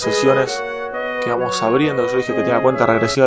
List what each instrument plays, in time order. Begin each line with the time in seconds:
0.00 tuba G#3, trombone G#4, horn B4, trumpet D#5
0.45 tuba A#3, trombone F#4, horn C#5, trumpet F#5
0.92 tuba B3, trumpet D#5
1.15 horn B4
1.34 tuba F#3, trumpet C#5
1.59 horn A#4
1.81 tuba B3, horn B4, trumpet D#5
2.25 tuba C4, trombone G#4, horn D#5
2.70 tuba C#4, horn C#5, trumpet E5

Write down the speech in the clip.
sesiones que vamos abriendo, yo dije que tiene la cuenta regresiva